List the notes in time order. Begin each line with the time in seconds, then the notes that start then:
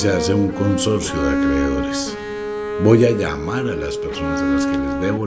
0.00 A#3
0.50 C4
1.07 C#4
2.06 G#3
4.14 C#4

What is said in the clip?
se hace un consorcio de acreedores. Voy a llamar a las personas a las que les debo,